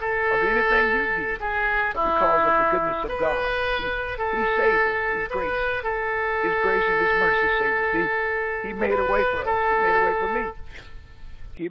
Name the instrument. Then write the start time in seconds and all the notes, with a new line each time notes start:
oboe
0.00 A4
1.40 G#4
1.94 E4
3.08 B4
4.18 A4
5.30 B4
5.83 A4
8.89 B4
9.45 A4